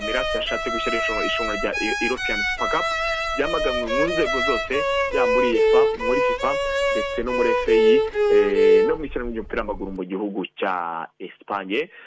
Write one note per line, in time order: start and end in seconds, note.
0.00 0.43 D#5
0.46 1.72 E5
1.72 2.15 G#5
2.17 2.57 F#5
2.57 3.42 E5
3.43 3.85 D#5
3.87 4.08 C#5
4.08 4.25 D#5
4.25 4.68 E5
4.72 5.11 C#5
5.11 5.52 B4
5.52 5.95 A4
5.99 6.38 B4
6.38 7.23 C#5
7.27 7.66 B4
7.66 8.08 A4
8.13 8.54 G#4
8.54 8.96 A4